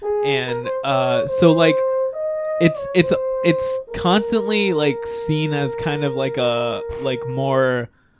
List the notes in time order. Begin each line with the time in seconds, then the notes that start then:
0.02 G#4
0.46 A#4
0.64 C5
0.87 C#5
1.27 C5
2.13 D#5
2.76 C#5
3.00 C5
3.87 A#4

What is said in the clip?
And uh, so like, it's it's it's constantly like seen as kind of like a like more